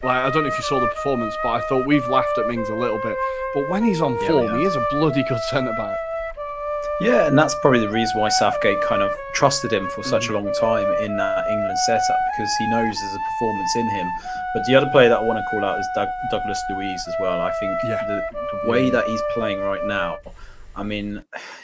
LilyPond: \new Staff \with { instrumentName = "flute" } { \time 4/4 \tempo 4 = 95 dis''4 d''8 dis''4. d''4 | c''2 ais'4 d''4 | e''2 d''2~ | d''8 fis''4 d''4 cis''4.~ |
cis''8 d''4 e''4 fis''4 gis''8~ | gis''8 a''2 fis''4.~ | fis''2. e''4~ | e''4 d''2. | }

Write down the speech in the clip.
Like I don't know if you saw the performance, but I thought we've laughed at Mings a little bit. But when he's on Yeah, form, he is a bloody good centre back. Yeah, and that's probably the reason why Southgate kind of trusted him for such a mm-hmm. long time in that England setup because he knows there's a performance in him. But the other player that I want to call out is Doug, Douglas Luiz as well. I think Yeah. the, the way Yeah. that he's playing right now, I mean,